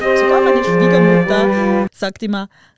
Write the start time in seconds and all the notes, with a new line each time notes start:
0.00 C4 G4 C5 D#5
0.30 D5
0.61 F3 G#4
1.24 G3 G4 B4
1.56 F4